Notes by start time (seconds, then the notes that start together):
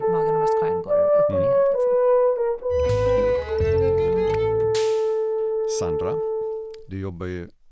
0.00 A4
0.88 D5
1.31 C#5
1.74 B4
2.36 A#4
2.61 B4
3.46 A4